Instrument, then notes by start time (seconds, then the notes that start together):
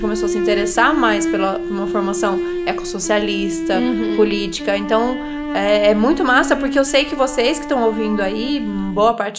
viola
0.00 F4
0.74 E4
1.49 F4
3.03 E4
4.58 D4
6.09 C#4
6.86 D4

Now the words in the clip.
começou a se interessar mais pela por uma formação ecossocialista, Uhum. política. Então, é, é muito massa porque eu sei que vocês que estão ouvindo aí, boa parte